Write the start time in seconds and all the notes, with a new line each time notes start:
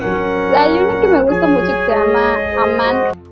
0.00 F#3 C#4 A#4 F#5
1.26 F3 G#4 C#5 G#5
1.60 F#3
1.89 G#3 D#5
2.52 C5
2.84 F#4